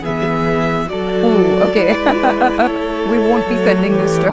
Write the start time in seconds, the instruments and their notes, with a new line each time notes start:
0.00 cello E3, viola B3, violin G#4 E5
0.87 cello F#3, viola F#4, violin A4 D5
1.74 cello G#3, viola E4, violin B4
2.59 cello A3, violin A4 C#5
3.45 cello F#3, viola A3
3.88 cello E3, violin G4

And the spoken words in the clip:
cooking. Oh, okay. we won't be sending this to